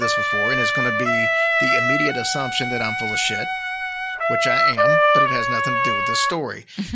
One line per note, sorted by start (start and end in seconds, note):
0.00 1.05 D5
1.05 2.08 E5
2.08 4.19 F#5
4.19 4.72 E5
4.77 5.25 D5
5.25 6.31 C#5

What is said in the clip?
this before, and it's going to be the immediate assumption that I'm full of shit which I am, but it has nothing to do with this story.